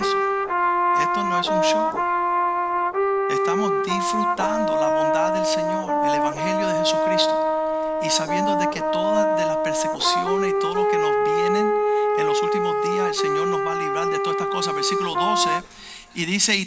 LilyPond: \new Staff \with { instrumentName = "trombone" } { \time 4/4 \tempo 4 = 123 g'4 f'2 dis'4 | f'2 g'2 | f'4 dis'2. | d'4 dis'2.~ |
dis'4 d'4 dis'2~ | dis'8 f'8 g'4 gis'2~ | gis'2. g'4~ | g'2. f'4 | }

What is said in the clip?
eso. Esto no es un show. Estamos disfrutando la bondad del Señor, el Evangelio de Jesucristo. Y sabiendo de que todas de las persecuciones y todo lo que nos vienen en los últimos días el Señor nos va a librar de todas estas cosas. Versículo 12. Y dice, y